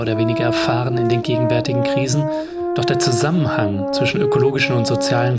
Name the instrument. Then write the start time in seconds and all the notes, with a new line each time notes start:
horn
0.00 E4
0.83 F4
1.23 D#4
1.63 C#4
2.04 D#4
2.46 F4
3.31 D#4
3.71 C#4
4.11 G#4
4.52 C#4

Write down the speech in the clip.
oder weniger erfahren in den gegenwärtigen Krisen. Doch der Zusammenhang zwischen ökologischen und sozialen